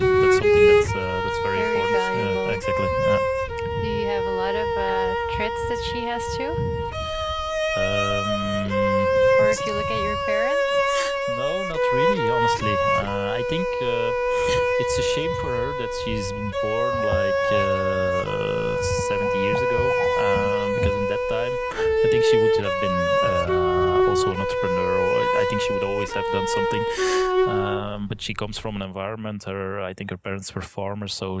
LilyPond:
\new Staff \with { instrumentName = "violin" } { \time 4/4 \tempo 4 = 69 fis'8 gis'8 ais'2 c''4 | ais'1 | dis''2 c''4 cis''4~ | cis''4. b'8 ais'8 cis''8 b'4~ |
b'2. cis''4~ | cis''4 b'2.~ | b'4 a'4 cis''4 fis'4 | b'2 ais'4 fis'4 | }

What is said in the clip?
that's something that's uh, that's very, very important. Valuable. Uh, exactly. Do you have a lot of uh, traits that she has too? Um, or if you look at your parents? No, not really, honestly. Uh, I think uh, it's a shame for her that she's born like uh, 70 years ago, um, because in that time, I think she would have been uh, also an entrepreneur, or I think she would always have done something. Um, but she comes from an environment, her, I think her parents were farmers, so